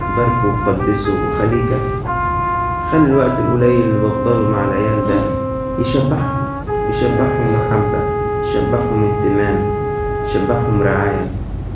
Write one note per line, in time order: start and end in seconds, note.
0.00 0.76 F4
0.79 1.04 G4
1.04 1.50 G#4
1.50 2.02 G4
2.07 3.09 F4
3.11 3.58 E4
3.58 6.14 C4
6.15 6.66 C#4
6.66 11.28 G#4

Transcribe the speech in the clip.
باركه وقدسه وخليه كفي خلي الوقت القليل اللي بفضله مع العيال ده يشبعهم. يشبعهم محبة يشبعهم اهتمام يشبعهم رعاية.